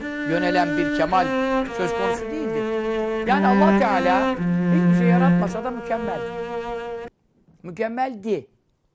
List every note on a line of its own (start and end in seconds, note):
0.00 1.09 D4
1.11 1.66 C4
1.66 2.18 A#3
2.18 3.27 A3
3.27 3.82 G3
3.82 4.36 C4
4.37 5.46 F3
5.48 7.08 A#3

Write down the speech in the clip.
yönelen bir kemal söz konusu değildir. Yani Allah Teala hiçbir şey yaratmasa da mükemmeldir. Mükemmeldi.